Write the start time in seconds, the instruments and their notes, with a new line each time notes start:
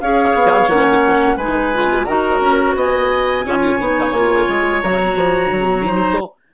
0.00 bassoon C#4, clarinet G#4, oboe C#5, flute F5
0.34 bassoon B3
0.68 bassoon A#3, clarinet C#4, flute F#5
1.36 bassoon G#3, clarinet D#4, oboe B4, flute G#5
1.73 clarinet F4
2.04 bassoon D#4, clarinet F#4, oboe A#4, flute A#5
2.40 bassoon C#4
2.75 bassoon B3, oboe D#5, flute G#5
3.45 bassoon C#4, clarinet F4, oboe C#5
3.79 bassoon B3, clarinet D#4
4.12 bassoon A#3, clarinet F4
4.48 bassoon G#3
4.82 bassoon F#3, clarinet F#4, flute A#5
5.15 bassoon F3
5.51 bassoon F#3
5.85 clarinet D#4, oboe C5